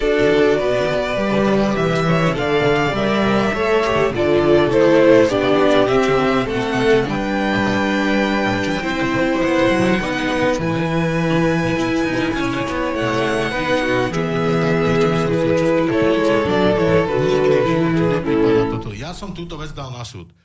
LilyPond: <<
  \new Staff \with { instrumentName = "violin" } { \time 4/4 \tempo 4 = 102 d''2. e''4 | f''4 e''2 d''4 | c''4 d''4 e''4 fis''4 | g''1 |
fis''2 gis''2~ | gis''2 fis''2 | e''2 b'4 cis''4 | d''8 cis''8 b'2 a'4 | }
  \new Staff \with { instrumentName = "violin" } { \time 4/4 a'4 b'2~ b'8 cis''8 | d''2 cis''4 a'4~ | a'4 g'2 a'4 | b'2. c''4~ |
c''4 b'2.~ | b'4 cis''2 b'8 fis'8 | gis'2. a'4~ | a'2~ a'8 gis'8 e'4 | }
  \new Staff \with { instrumentName = "viola" } { \time 4/4 fis'2 g'2 | a'4 ais'4 a'8 g'8 f'4 | e'4 d'4 c'2 | d'2. e'4~ |
e'4 dis'4 e'2~ | e'2. dis'4 | b2 e'2 | d'8 e'8 fis'4 e'8. d'16 cis'4 | }
  \new Staff \with { instrumentName = "cello" } { \time 4/4 d'4 b4 g4 e4 | d4 g4 a4 d4 | a4 b4 c'4 a4 | g2. c'4 |
b8 fis8 b4 e2 | e'8 dis'8 cis'8 b8 a4 b4 | e2. a8 gis8 | fis8 e8 d4 e4 a,4 | }
>>